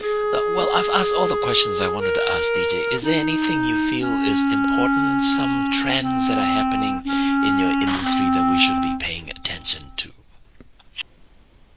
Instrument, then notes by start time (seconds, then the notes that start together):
clarinet
0.00 G#4
1.99 A#4
3.02 D#4
3.99 C#4
6.00 C4
7.05 C#4
8.00 C4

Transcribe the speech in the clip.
Uh, well, I've asked all the questions I wanted to ask DJ. Is there anything you feel is important, some trends that are happening in your industry that we should be paying attention to?